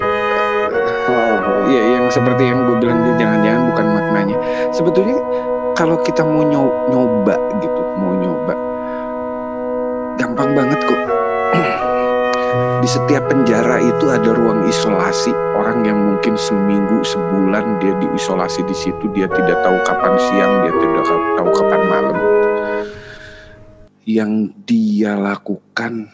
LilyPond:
<<
  \new Staff \with { instrumentName = "trumpet" } { \time 4/4 \tempo 4 = 84 dis''4 fis''4 dis''2 | gis''2 fis''2~ | fis''1~ | fis''2~ fis''8 dis''4 e''8~ |
e''8 dis''4. e''2~ | e''1~ | e''2. fis''4 | dis''4 cis''4 dis''4 b'4 | }
  \new Staff \with { instrumentName = "horn" } { \time 4/4 b'4 cis''4. b'4.~ | b'1~ | b'1~ | b'2.~ b'8 cis''8~ |
cis''8 b'2.~ b'8~ | b'1~ | b'2. cis''4 | b'4 ais'8 gis'8 ais'4 gis'4 | }
  \new Staff \with { instrumentName = "trombone" } { \time 4/4 gis'4 fis'2. | e'2 dis'2~ | dis'1~ | dis'2~ dis'8 gis'4 fis'8~ |
fis'2~ fis'8 gis'4.~ | gis'1~ | gis'2. fis'4~ | fis'4 g'8 gis'8 dis'2 | }
  \new Staff \with { instrumentName = "tuba" } { \time 4/4 gis4 ais4 b4 b,4 | e2 b2~ | b1~ | b2.~ b8 ais8~ |
ais8 b4 b,4 e4.~ | e1~ | e2. ais4 | b4 e'4 g4 gis4 | }
>>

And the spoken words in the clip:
Heeh. Iya, yang seperti yang gue bilang dia jangan-jangan bukan maknanya. Sebetulnya kalau kita mau nyo- nyoba gitu, mau nyoba, gampang banget kok. Di setiap penjara itu ada ruang isolasi orang yang mungkin seminggu, sebulan dia diisolasi di situ, dia tidak tahu kapan siang, dia tidak tahu kapan malam gitu. Yang dia lakukan